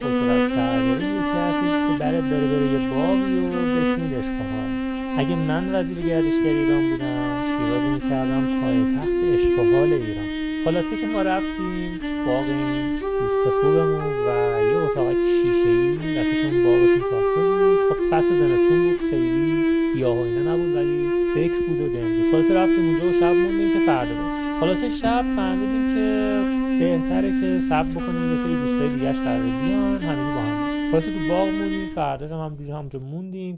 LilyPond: \new Staff \with { instrumentName = "viola" } { \time 4/4 \tempo 4 = 60 b8 c'8 d'4 c'4. b8 | c'2 e'4 d'4 | c'4 f'4 dis'2 | d'4 g'4 gis'4 f'4 |
dis'8 f'8 g'4 f'4 e'4 | f'2 e'4 f'8 e'8 | d'4 c'2. | b4 c'4 d'4 dis'4 | }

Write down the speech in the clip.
حوصلت سر بره یکی هستش که برات داره بره یه باقی و بشینید اشقها اگه من وزیر گردشگر ایران بودم شیراز می‌کردم پای تخت عشق و حال ایران. خلاصه که ما رفتیم باغ این دوست خوبمون و یه اتاقک شیشه ای وسط اون باغشون ساخته بود. خب فصل زمستون بود خیلی گیاه و اینا نبود ولی بکر بود و دنج بود. خلاصه رفتیم اونجا و شب موندیم که فردا بریم. خلاصه شب فهمیدیم که بهتره که صبر بکنیم یه سری دوستای دیگهش قراره بیان همگی با هم بریم. خلاصه تو باغ موندیم فرداش هم همونجوری همونجا موندیم